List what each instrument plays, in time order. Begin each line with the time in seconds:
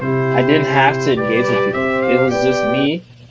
0.00 tuba C3, trombone E4, horn G4, trumpet C5
1.13 tuba G3, trombone G4, horn B4, trumpet D5
1.73 tuba C4, horn C5, trumpet E5
2.01 trumpet F5
2.29 tuba B3, horn D5, trumpet G5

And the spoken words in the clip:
I didn't have to engage with people. It was just me